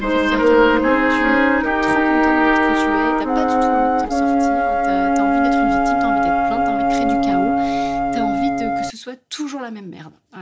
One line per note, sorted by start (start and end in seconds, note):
0.00 0.40 G#3
0.00 4.05 D#4
0.00 0.38 C5
0.00 1.61 C5
0.38 0.81 A#3
0.38 0.78 A#4
0.82 1.20 C4
0.82 1.64 G#4
1.20 1.61 C#4
1.61 3.23 D#4
1.61 3.24 G4
1.61 3.23 A#4
3.23 4.04 C4
3.23 8.90 G#4
3.23 4.07 F#5
4.07 8.90 C#4
4.07 5.67 C#4
4.07 8.90 F5
5.67 8.90 C#3